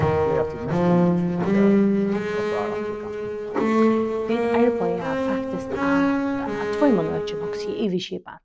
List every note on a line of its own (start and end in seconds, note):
0.00 0.70 D#3
0.70 1.42 F3
1.44 2.13 G3
2.13 3.56 G#3
3.58 4.30 A3
4.30 5.00 A#3
5.00 5.71 C4
5.75 6.46 C#4
6.46 7.84 G#3